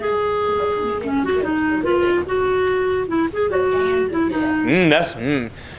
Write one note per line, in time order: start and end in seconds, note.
0.00 1.03 G#4
1.03 1.24 C#4
1.24 1.43 F#4
1.43 1.83 D#4
1.83 2.24 F4
2.26 3.08 F#4
3.08 3.28 E4
3.32 3.49 G#4
3.49 4.10 F#4
4.10 4.30 E4
4.30 4.71 D#4